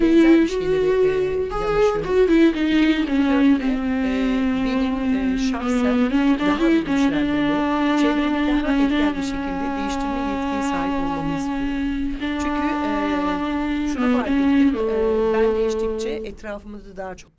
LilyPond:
\new Staff \with { instrumentName = "viola" } { \time 4/4 \tempo 4 = 118 e'4 fis'2 gis'4 | fis'8 e'8 dis'4 cis'4 c'4~ | c'2. b4 | cis'8 d'8 e'8 cis'8 d'2~ |
d'4 cis'8 d'8 cis'2~ | cis'1 | d'2.~ d'8 b8 | cis'4 a2. | }